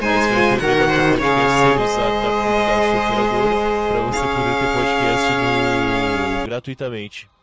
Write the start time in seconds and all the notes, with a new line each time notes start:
0.00 G#3 D#4 C5 G#5
0.30 F4
0.57 D#3 F#4 A#4 F#5
0.88 C5
1.18 C#3 G#4 C#5 F5
1.76 G#3 C5 D#5
4.11 C#4 C#5 F5